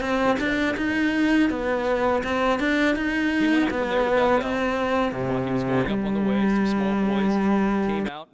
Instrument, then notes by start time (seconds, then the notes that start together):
cello
0.00 C4
0.39 D4
0.76 D#4
1.49 B3
2.23 C4
2.59 D4
2.95 D#4
3.70 B3
4.41 C4
5.12 C3
5.86 G3